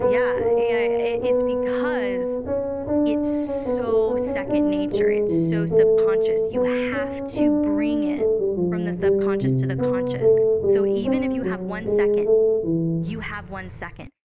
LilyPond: \new Staff \with { instrumentName = "tuba" } { \time 4/4 \tempo 4 = 147 b4 ais2 b4~ | b2 cis'4 d'4~ | d'8 cis'8 b8 a8 b8 cis'8 d'4 | gis4 e4 a2 |
b4 cis'4 d'2 | a8 g8 f4 g4 c4 | b4 a4 g4 c'4 | fis4 gis4 a4 e4 | }